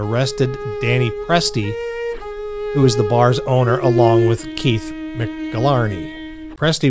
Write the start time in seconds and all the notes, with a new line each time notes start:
0.02 G#4
1.63 A#4
2.19 G#4
3.57 F#4
3.81 F4
4.39 D#4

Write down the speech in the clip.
arrested Danny Presti, who is the bar's owner, along with Keith McAlarney. Presti